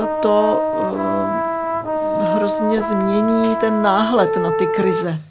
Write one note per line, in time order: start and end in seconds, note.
0.00 0.92 D#4
0.93 1.84 E4
1.84 2.77 D#4
2.79 4.17 E4
4.17 5.05 A4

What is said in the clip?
to hrozně změní ten náhled na ty krize.